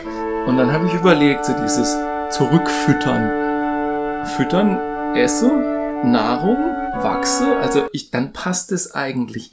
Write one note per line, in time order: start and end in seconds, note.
0.00 1.00 A3
0.00 0.98 E4
0.00 6.91 A4
0.00 0.99 C#5
0.99 2.97 D4
0.99 6.91 D4
0.99 5.42 F#5
2.99 4.93 D3
4.93 6.40 D4
5.42 5.91 E5
5.93 7.88 F#5
6.41 6.90 C#4
6.91 7.42 B3
6.91 7.88 C#4
6.91 7.88 C#5
7.42 7.88 A#3